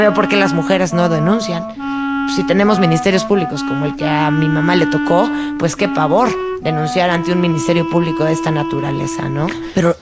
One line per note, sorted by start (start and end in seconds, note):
0.01 0.87 C#4
0.87 1.76 A3
1.76 2.62 C#4
2.62 3.06 B3
3.08 3.30 A3
3.31 3.52 B3
3.52 3.96 C#4
3.97 5.74 D4
5.76 6.19 C#4
6.19 6.59 F#4
6.59 7.03 B3
7.07 9.71 E4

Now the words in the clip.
veo por qué las mujeres no denuncian. Si tenemos ministerios públicos como el que a mi mamá le tocó, pues qué pavor denunciar ante un ministerio público de esta naturaleza, ¿no? Pero